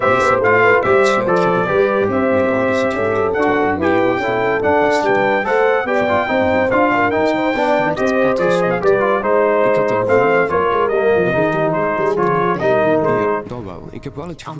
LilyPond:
<<
  \new Staff \with { instrumentName = "trumpet" } { \time 4/4 \tempo 4 = 143 e''4 f''4 e''4 d''4~ | d''4 e''2. | fis''4 g''2 fis''4 | g''4 fis''4 g''2 |
f''4 g''2 dis''4 | d''8 dis''16 f''16 d''4 c''2 | f''4 cis''4 dis''2 | c''4 cis''4 dis''4 c''4 | }
  \new Staff \with { instrumentName = "horn" } { \time 4/4 c''4. b'8 c''2 | b'4 c''2 a'4~ | a'4 b'4 a'2 | b'4 c''4 d''4 c''4~ |
c''8 ais'4 c''8 d''4 c''4~ | c''4 b'4 c''2~ | c''4 ais'2 gis'8 g'8 | gis'2 ais'4. gis'8 | }
  \new Staff \with { instrumentName = "trombone" } { \time 4/4 g'4 f'4 g'4 a'4 | g'1 | fis'4 g'4 e'4 d'4~ | d'4 a'4 g'8 f'8 dis'4 |
f'4 dis'4 d'4 g'4 | gis'4 g'8 f'8 dis'2 | c'4 f'4 ais4 dis'4~ | dis'4 f'4 dis'2 | }
  \new Staff \with { instrumentName = "tuba" } { \time 4/4 c'8 b8 a4 g4 f4 | g4 c'2 cis'4 | d'4 e'4 cis'4 d'4 | g4 a4 b4 c'4 |
d'4 dis'4 b4 c'4 | f4 g4 gis2 | a4 ais8 gis8 g8 f8 dis4 | gis8 g8 f4 g8 dis8 gis4 | }
>>